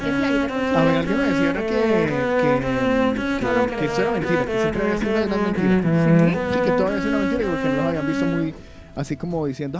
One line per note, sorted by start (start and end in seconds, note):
0.00 0.49 C#4
0.49 1.02 C4
1.05 1.55 C#4
1.55 2.08 A3
2.08 2.61 B3
2.62 3.15 C4
3.16 3.42 C#4
3.42 3.68 B3
3.68 4.21 A#3
4.24 4.46 B3
4.46 4.73 A3
4.74 5.01 G#3
5.03 5.27 A3
5.27 5.53 G#3
5.56 5.83 F#3
5.83 6.33 E3
6.33 6.86 B3
6.87 7.40 C#4
7.42 7.95 C4
7.95 8.48 C#4